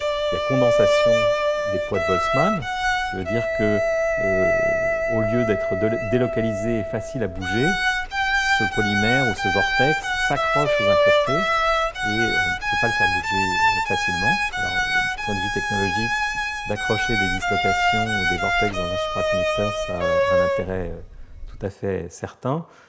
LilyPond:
\new Staff \with { instrumentName = "violin" } { \time 4/4 \tempo 4 = 93 d''2. e''4 | fis''4 e''2.~ | e''2.~ e''8 fis''8~ | fis''8 g''4 fis''4 g''4 fis''8 |
e''8 d''4 e''4 fis''4 gis''8~ | gis''8 a''4 gis''4 fis''4 gis''8~ | gis''2 fis''4 f''4 | fis''8 f''8 dis''2 cis''4 | }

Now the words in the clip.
Il y a condensation des poids de Boltzmann, qui veut dire que euh, au lieu d'être délocalisé et facile à bouger, ce polymère ou ce vortex s'accroche aux impuretés et on ne peut pas le faire bouger euh, facilement. Alors, du point de vue technologique, d'accrocher des dislocations ou des vortex dans un supraconducteur, ça a un intérêt euh, tout à fait certain.